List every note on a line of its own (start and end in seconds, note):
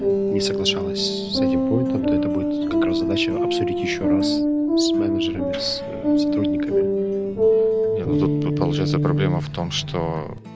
0.00 1.33 G3
1.34 2.00 C4
2.02 2.69 D4
2.71 3.34 E4
3.34 4.01 F4
4.02 4.68 D4
4.68 5.34 E4
5.37 6.02 C#4
6.02 6.69 D4
6.69 7.36 G3
7.36 8.03 A3
8.05 9.38 D3